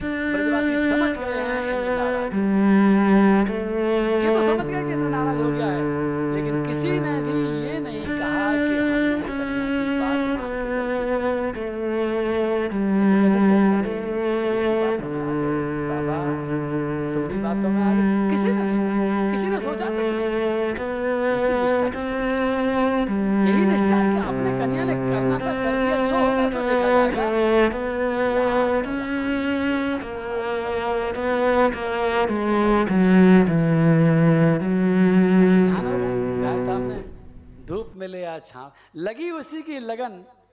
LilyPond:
\new Staff \with { instrumentName = "cello" } { \time 4/4 \tempo 4 = 52 d'4 b4 g4 a4 | d2. d'4 | cis'4 b4 a4 g4 | a4 d2 g4~ |
g4 a4 b4 c'4 | g4 c4 c'4 b8 a8 | b4 cis'4 ais4 b8 ais8 | gis8 fis8 e4 fis4 b,4 | }